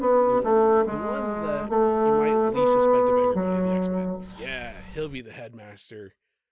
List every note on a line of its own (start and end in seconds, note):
0.00 0.42 B3
0.43 0.85 A3
0.86 1.69 G#3
1.69 2.52 A3
2.53 3.34 B3
3.34 4.17 F#3